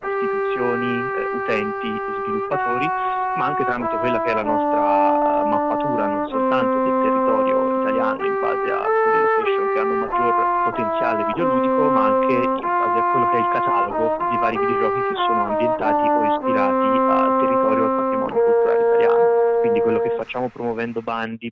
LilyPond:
\new Staff \with { instrumentName = "trombone" } { \time 4/4 \tempo 4 = 95 g'1 | fis'2 e'4 d'4~ | d'2 c'2~ | c'4 g'4 a'4 g'4 |
f'4 e'4 c'2 | f'2 dis'8 f'8 g'4 | f'8 dis'8 d'4 c'2~ | c'4 ais2. | }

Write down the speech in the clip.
istituzioni, eh, utenti e sviluppatori, ma anche tramite quella che è la nostra uh, mappatura non soltanto del territorio italiano in base a quelle location che hanno maggior potenziale videoludico, ma anche in base a quello che è il catalogo dei vari videogiochi che sono ambientati o ispirati al territorio e al patrimonio culturale italiano. Quindi quello che facciamo promuovendo bandi,